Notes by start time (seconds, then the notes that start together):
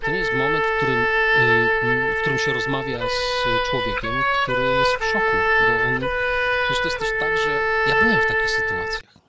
0.02 A4
3.00 B4
4.02 C#5
4.48 B4
5.00 A4
6.01 B4
7.00 A4